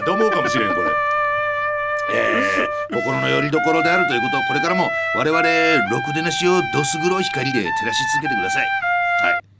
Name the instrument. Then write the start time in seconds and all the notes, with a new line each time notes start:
trumpet
0.00 D5
2.91 E5
3.54 F5
4.10 G5
4.66 E5
5.31 F5
5.86 G5
7.64 A5
8.24 G5
8.81 F5